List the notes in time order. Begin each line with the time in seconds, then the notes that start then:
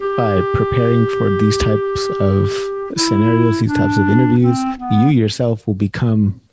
0.00 G4
2.94 E4
3.65 D4
4.39 C4
4.76 B3